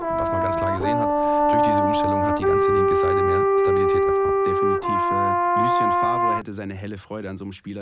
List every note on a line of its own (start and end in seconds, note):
0.00 0.80 E4
0.82 2.41 D4
2.41 4.81 G4
4.83 6.41 F4